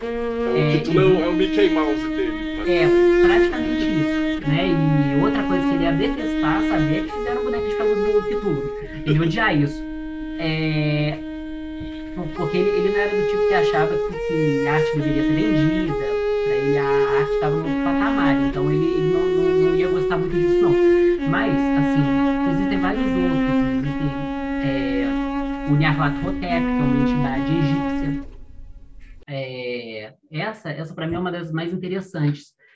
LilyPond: \new Staff \with { instrumentName = "viola" } { \time 4/4 \tempo 4 = 68 ais4 dis'2 f'4 | dis'4 cis'2 dis'4 | gis'2 dis'2~ | dis'2 gis'2 |
ais'4 dis'4 gis'2 | cis'4 fis'2 f'4 | cis'2 c'4 cis'4~ | cis'2 b4 cis'4 | }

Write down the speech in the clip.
É, o Cthulhu é, o Mickey Mouse dele, praticamente. É, praticamente isso. Né? E outra coisa que ele ia detestar, saber, é que fizeram boneco de pelúcia do Cthulhu. Ele ia odiar isso. É, porque ele, ele não era do tipo que achava que, que arte deveria ser vendida, para ele, a arte estava no outro patamar, então ele, ele não, não, não, ia gostar muito disso, não. Mas, assim, existem vários outros. Existem é, o Nyarlathotep, que é uma entidade egípcia. É, essa, essa para mim, é uma das mais interessantes.